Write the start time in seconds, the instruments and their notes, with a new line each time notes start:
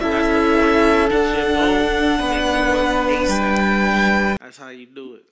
0.00 cello C#4, viola E4, violin A4 E5
1.10 viola D4, cello D4, violin F#5
2.18 cello B3, violin B4
3.27 cello G3, violin G5